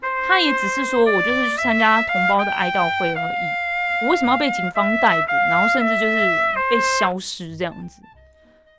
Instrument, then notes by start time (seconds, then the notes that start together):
trumpet
0.02 C5
1.05 D5
1.57 E5
2.08 F5
2.38 G5
3.15 F5
4.74 E5
5.27 F5
5.79 E5
6.56 C5